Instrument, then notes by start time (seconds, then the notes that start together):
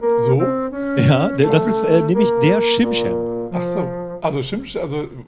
bassoon
0.00 A#3
0.38 C4
0.70 C#4
1.42 A3
2.13 A#3
2.80 A#2
3.50 F3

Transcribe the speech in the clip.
so? Ja, das ist äh, nämlich der Shimsham. Ach so. Also Schimsch, also